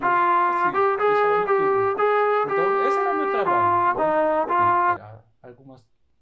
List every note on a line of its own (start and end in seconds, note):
0.02 0.73 F4
0.73 0.98 G4
0.98 1.46 G#4
1.46 1.96 G4
1.98 2.47 G#4
2.47 3.45 G4
3.45 3.95 F4
3.97 4.47 D#4
4.48 4.97 F4